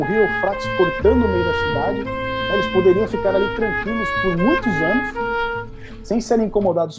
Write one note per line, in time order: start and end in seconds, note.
0.00 0.51 G#4
0.51 1.02 C5
1.04 2.05 A#4
2.05 3.08 C5
3.12 3.60 A#4
3.60 3.85 G#4
3.86 4.37 C#5
4.37 4.61 C5
4.61 5.13 G#4
5.14 5.65 A#4